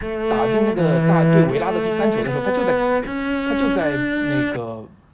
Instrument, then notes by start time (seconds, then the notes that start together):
cello
0.01 A3
0.77 E3
1.49 A3
2.26 B3
3.06 C#4
3.79 D4